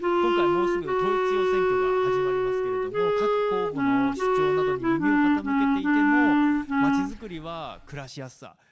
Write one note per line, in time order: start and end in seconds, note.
0.00 0.83 F4
0.84 2.91 F#4
2.91 3.73 G#4
3.73 4.14 C#4
4.16 4.78 F#4
4.80 4.98 E4
4.98 5.40 D4
5.41 5.81 C#4
5.81 6.64 D4
6.66 7.07 C#4